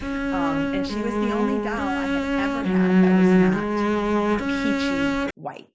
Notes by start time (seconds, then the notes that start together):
0.00 C#4
0.89 G#3
1.76 C#4
2.65 F#3
3.53 G#3
4.39 C#4